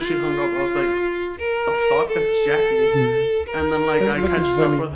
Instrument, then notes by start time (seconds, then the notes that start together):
violin
0.00 F4
1.38 A#4
2.08 A4
3.46 A#4
4.16 F4